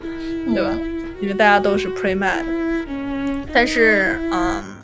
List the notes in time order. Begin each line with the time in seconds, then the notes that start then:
0.02 E4
1.15 F#4
2.31 E4
2.86 C#4
3.48 D#4
4.04 E4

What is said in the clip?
对吧？因为大家都是 pre med，但是，嗯，